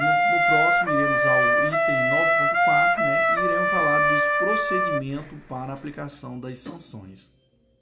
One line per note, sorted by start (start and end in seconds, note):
0.00 0.85 F5
0.86 1.70 D5
1.71 2.54 E5
2.54 2.96 F5
2.97 3.36 E5
3.36 5.05 D5